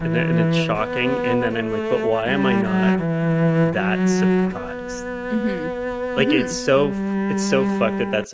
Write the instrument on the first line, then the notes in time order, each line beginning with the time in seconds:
cello
0.00 E3
0.77 B3
1.51 A3
2.27 G3
2.65 F#3
2.98 E3
3.75 F#3
4.51 B3
6.74 G3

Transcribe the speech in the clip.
and, and it's shocking, and then I'm like, but why am I not that surprised? hmm Like Mhm. it's so it's so fucked that that's